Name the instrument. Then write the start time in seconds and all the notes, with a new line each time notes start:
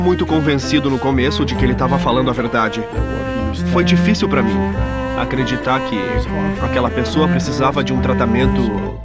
cello
0.01 D#4
0.29 C#4
0.60 C4
0.90 A#3
1.17 G#3
1.50 G3
1.82 F3
2.06 D#3
2.39 A#3
2.96 C4
3.57 F3
4.16 G3
4.73 C4
5.37 D4
5.63 C4
5.93 B3
6.26 G3
6.56 C4
6.87 A3
7.13 F3
7.43 D3
7.72 G3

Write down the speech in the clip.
muito convencido no começo de que ele estava falando a verdade. Foi difícil para mim acreditar que aquela pessoa precisava de um tratamento